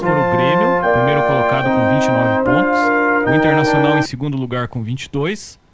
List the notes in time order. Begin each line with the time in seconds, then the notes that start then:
0.00 F3 F4 C5 A5
0.82 A#3 D5 G5
1.62 C4 D#4 C5
2.43 D4 F4 F5
2.82 A#4
3.23 D#4 G5
3.64 D4